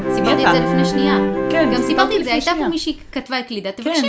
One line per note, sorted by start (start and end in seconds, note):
0.00 0.44 C3
0.00 0.89 E4
0.00 2.22 G4
0.00 0.91 C5
0.46 0.67 E3
0.67 0.89 F3
0.89 1.34 G3
0.89 1.31 D4
0.89 1.34 B4
1.31 2.22 C3
1.31 2.20 E4
1.31 2.22 C5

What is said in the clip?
סיפרתי את זה לפני שנייה. כן, גם סיפרתי את זה, הייתה פה מישהי כתבה הקלידה, תבקשי כן.